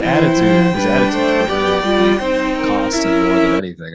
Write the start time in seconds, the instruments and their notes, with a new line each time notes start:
0.00 cello E3, viola E4, violin C5 G5
0.36 cello F3
0.75 cello G3, viola D4, violin B4
1.11 cello A3, violin C5
1.47 cello B3, viola G4, violin D5
1.83 cello G3, viola F4
2.18 cello C4, viola D#4, violin C5
2.56 violin A#4
2.91 cello C#4, viola E4, violin E5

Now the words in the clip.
attitude, his attitude's what really cost him more than anything.